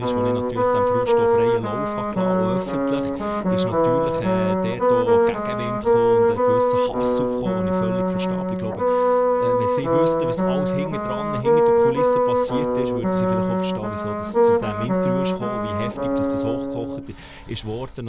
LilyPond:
\new Staff \with { instrumentName = "bassoon" } { \time 4/4 \tempo 4 = 113 b,4 b4 ais4 gis4 | fis4 cis4 gis8 fis8 e4 | fis4 b8 ais8 gis4 ais4 | b4 b,4 fis2~ |
fis8 b2 e4 fis8~ | fis8 gis4 ais4 b4 b,8~ | b,8 fis4. gis4 ais8 gis8 | fis4 gis4 cis2 | }